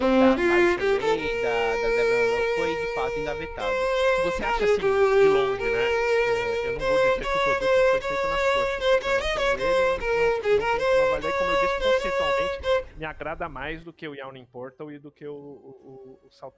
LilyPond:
\new Staff \with { instrumentName = "violin" } { \time 4/4 \tempo 4 = 150 c'4 f'4 g'8 a'8 ais'4~ | ais'1~ | ais'4 c''2 ais'8 gis'8 | g'2 ais'2~ |
ais'4 c''4 cis''4 c''4 | cis''2 c''8 cis''8 dis''8 cis''8 | c''4 ais'4 gis'8 ais'8 c''4 | cis''4. c''8 cis''4. c''8 | }